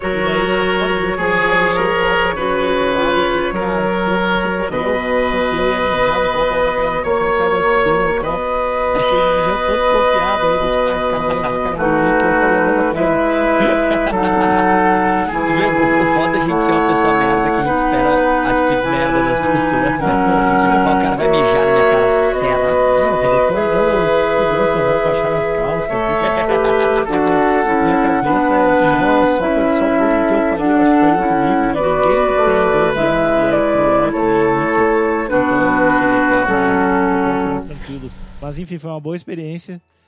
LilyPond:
<<
  \new Staff \with { instrumentName = "flute" } { \time 4/4 \tempo 4 = 51 cis''1 | dis''2 cis''4 dis''4~ | dis''2 b'4 e''4 | fis''4 gis''4 fis''2 |
gis''4 fis''4 e''4 dis''4 | e''2. fis''4~ | fis''4 e''4 fis''4 d''4 | e''8 d''8 cis''4 b'4 a'4 | }
  \new Staff \with { instrumentName = "oboe" } { \time 4/4 ais'4 gis'8 ais'8 b'4 ais'4 | b'2 cis''4 b'4~ | b'2 fis'4 b'4 | a'4 gis'4 cis''4 b'4~ |
b'4 ais'4 cis''4 b'4~ | b'2 cis''8 b'8 a'4 | b'4. a'4. b'4~ | b'4 a'4 fis'2 | }
  \new Staff \with { instrumentName = "clarinet" } { \time 4/4 fis'4 gis'4 fis'8 f'8 fis'4~ | fis'1~ | fis'2 dis'4 e'4 | dis'4 e'2 dis'4 |
e'8 dis'8 cis'4 fis'2 | gis'2 a'8 g'8 fis'8 e'8 | d'4 e'4 d'8 e'8 fis'4 | e'2 d'4 cis'4 | }
  \new Staff \with { instrumentName = "bassoon" } { \time 4/4 fis4 f4 cis4 fis4 | b,4 b4 ais4 b4~ | b4 b,4 a4 gis4 | fis4 e4 a4 b4 |
e4 fis4 ais4 b4 | e2 a4 d'8 cis'8 | b4 cis'4 d'8 cis'8 b8 a8 | gis4 a4 b4 fis4 | }
>>